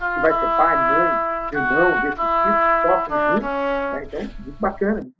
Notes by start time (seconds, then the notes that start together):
0.00 F4
0.28 E4
1.53 F#4
2.16 E4
3.09 D4
3.40 C#4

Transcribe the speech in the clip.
que vai ser pai, mãe, irmão desse espírito, que sofre junto. Né? Então, muito bacana, muito